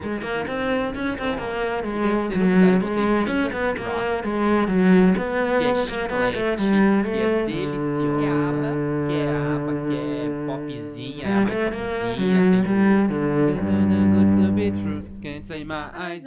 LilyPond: \new Staff \with { instrumentName = "cello" } { \time 4/4 \tempo 4 = 128 gis8 ais8 c'4 cis'8 c'8 ais4 | gis4 fis4 gis4 cis'8 b8 | ais4 gis4 fis4 b4~ | b8 ais8 b8 a8 g4 a4 |
d1~ | d1 | g8 a8 ais4 fis4 g4 | d4 g,2. | }